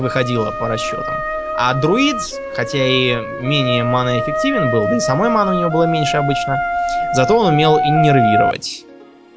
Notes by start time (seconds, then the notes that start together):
0.00 D#5
2.30 C#5
3.43 D#5
5.69 F5
7.39 F#5
7.96 F5